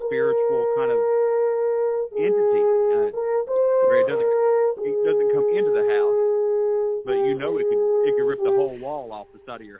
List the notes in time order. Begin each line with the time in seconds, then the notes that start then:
0.00 A#4
2.11 G#4
3.13 A#4
3.47 C5
4.09 A#4
4.77 G#4
7.05 G4
7.41 G#4
8.38 G4